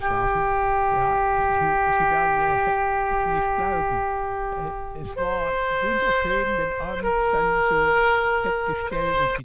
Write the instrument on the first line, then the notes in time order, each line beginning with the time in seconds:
oboe
0.00 G4
5.16 C5
7.03 A#4
8.90 C5